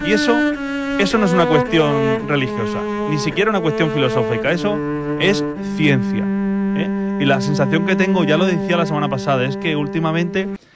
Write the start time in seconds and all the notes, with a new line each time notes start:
0.00 D4
0.55 C#4
1.13 B3
1.66 A3
2.19 G#3
3.34 A3
4.46 D3
5.55 G3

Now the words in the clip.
Y eso, eso no es una cuestión religiosa, ni siquiera una cuestión filosófica. Eso es ciencia. ¿Eh? Y la sensación que tengo, ya lo decía la semana pasada, es que últimamente